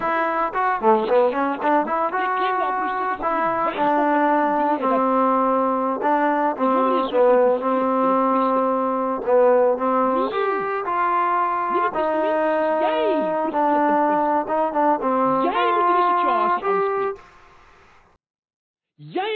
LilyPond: \new Staff \with { instrumentName = "trombone" } { \time 4/4 \tempo 4 = 112 e'4 fis'8 a8 b8 cis'8 d'8 e'8 | fis'2 e'4 d'4~ | d'4 c'2~ c'16 d'8.~ | d'16 c'4 b4 c'4.~ c'16~ |
c'4~ c'16 b4 c'4 g'8.~ | g'16 f'2 dis'4.~ dis'16~ | dis'4~ dis'16 d'4.~ d'16 dis'8 d'8 | c'4 f'2 g'4 | }